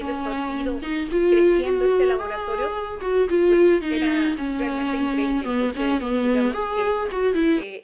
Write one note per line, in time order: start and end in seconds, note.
0.00 0.81 C#4
0.82 1.09 D#4
1.11 1.64 F4
1.64 2.18 F#4
2.18 3.00 G#4
3.01 3.28 F#4
3.29 3.81 F4
3.81 4.35 D#4
4.37 5.44 C#4
5.44 5.71 B3
5.75 6.00 C#4
6.00 6.53 B3
6.53 7.08 G#4
7.11 7.33 F#4
7.33 7.61 E4